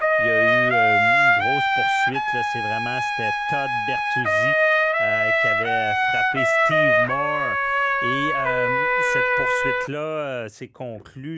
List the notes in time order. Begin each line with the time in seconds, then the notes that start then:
0.00 D#5
0.70 F5
1.40 G5
2.13 G#5
4.24 D#5
4.93 E5
5.64 F#5
6.35 E5
6.70 D#5
7.07 C#5
8.44 B4